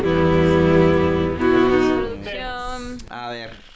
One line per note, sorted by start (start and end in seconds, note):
0.00 1.37 E2
0.00 1.35 G3
0.00 1.39 B3
0.00 1.38 E4
1.37 2.05 B2
1.37 2.05 B3
1.37 1.70 E4
1.37 2.08 F#4
1.70 2.03 D#4